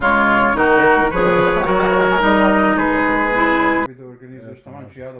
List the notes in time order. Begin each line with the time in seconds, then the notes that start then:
0.00 C#3 G#3 F4 C#5
0.53 D#3 D#4 F#4 A#4
1.10 F3 G#4 B4 C#5
1.63 F#3 F#4 A#4
2.19 G3 D#4 D#5
2.76 G#3 G#4 B4
3.35 E4